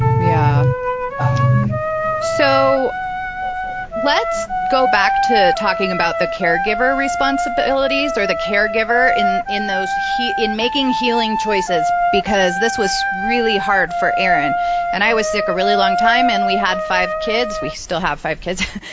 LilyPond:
\new Staff \with { instrumentName = "flute" } { \time 4/4 \tempo 4 = 108 a'4 b'4 cis''4 dis''4 | e''4 fis''2 e''4 | fis''4 g''4 e''4. f''16 g''16 | f''2 e''2 |
f''4 g''2 a''4~ | a''4 f''4 g''2~ | g''4 f''2 dis''4 | f''2 dis''2 | }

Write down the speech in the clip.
Yeah. So let's go back to talking about the caregiver responsibilities or the caregiver in in those he, in making healing choices because this was really hard for Aaron and I was sick a really long time and we had five kids. We still have five kids.